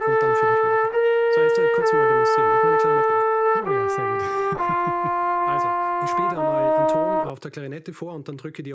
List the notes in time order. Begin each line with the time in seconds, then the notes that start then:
0.00 A4
0.92 A#4
1.81 A4
3.65 G4
4.58 F4
6.35 D#4